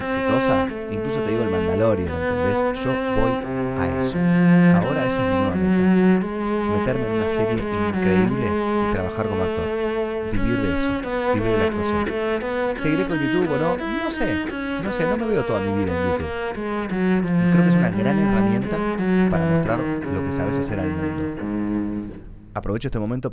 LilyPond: \new Staff \with { instrumentName = "cello" } { \time 4/4 \tempo 4 = 87 c'4 a2 b4 | c'4 c4 f4 c'4 | fis4 gis4 a4 gis8 fis8 | gis4 a2 cis'4 |
b8 a8 gis8 a8 b8 cis'8 dis'8 b8 | e'8 dis'8 cis'8 b8 ais4 b8 ais8 | gis8 fis8 f4 g4 gis8 fis8 | e8 dis8 cis4 dis4 gis,4 | }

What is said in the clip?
exitosa, incluso te digo el Mandalorian, ¿entendés? Yo voy a eso. Ahora esa es mi nueva meta. Meterme en una serie increíble y trabajar como actor. Vivir de eso. Vivir de la actuación. ¿Seguiré con YouTube o no? No sé. No sé, no me veo toda mi vida en YouTube. Creo que es una gran herramienta para mostrar lo que sabes hacer al mundo. Aprovecho este momento